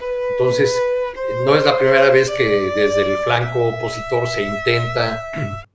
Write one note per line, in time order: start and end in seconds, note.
0.00 1.13 B4
1.15 2.27 C5
2.27 3.40 D5
3.42 5.64 E5